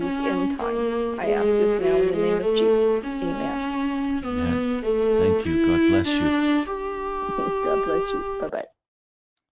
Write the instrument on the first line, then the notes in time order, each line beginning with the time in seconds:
viola
0.00 C#4
0.60 A#3
1.23 G#3
1.80 F#3
2.13 G#3
2.41 A3
3.03 C#4
4.22 B3
4.83 A3
5.45 E4
6.04 D4
6.66 G4